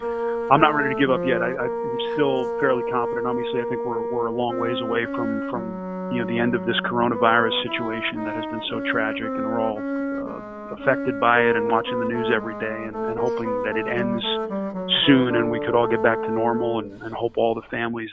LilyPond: \new Staff \with { instrumentName = "bassoon" } { \time 4/4 \tempo 4 = 114 ais4 a4 f4 ais4~ | ais1~ | ais8 c'4 cis'4 fis4.~ | fis4. b4 e'4 dis'8~ |
dis'8 cis'4 c'4 cis'4 gis8~ | gis8 cis'4 ais4 b8 a8 gis8~ | gis8 a8 ais8 b8 a8 g8 a8 g8 | fis8 e8 d4 a2 | }